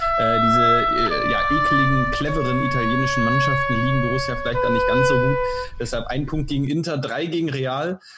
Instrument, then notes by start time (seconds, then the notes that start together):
oboe
0.00 E5
1.09 D5
2.26 C#5
4.53 B4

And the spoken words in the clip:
Äh, diese äh, ja ekligen, cleveren italienischen Mannschaften liegen Borussia vielleicht dann nicht ganz so gut. Deshalb ein Punkt gegen Inter, drei gegen Real